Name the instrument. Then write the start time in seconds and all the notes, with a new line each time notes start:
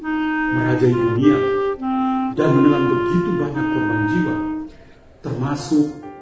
clarinet
0.00 D#4
0.89 F4
1.19 G4
1.77 C4
2.35 F4
3.51 D#4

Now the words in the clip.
merajai dunia dan menelan begitu banyak korban jiwa, termasuk